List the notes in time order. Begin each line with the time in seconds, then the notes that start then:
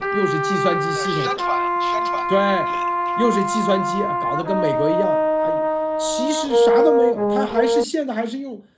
0.00 G4
1.37 F4
4.45 D#4
6.48 A#3
7.14 G#3
7.52 A#3